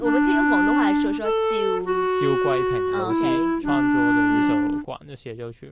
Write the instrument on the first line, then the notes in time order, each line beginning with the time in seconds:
clarinet
0.00 D4
1.21 A4
1.83 F#4
3.04 E4
3.61 D4